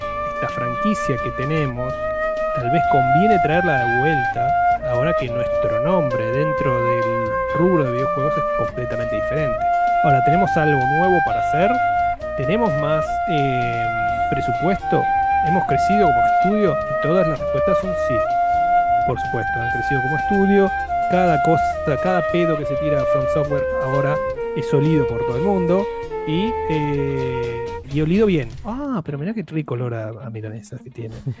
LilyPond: \new Staff \with { instrumentName = "flute" } { \time 4/4 \tempo 4 = 69 d''2 dis''4 f''4 | g''4 f''8 dis''8 d''4 c''4~ | c''4 d''4 dis''4 f''4 | g''4 f''4 dis''4 f''4~ |
f''4 g''4 f''4 dis''4 | d''8 dis''8 f''4 g''2 | f''4 dis''4 d''4 c''4 | ais'2 a'4 ais'4 | }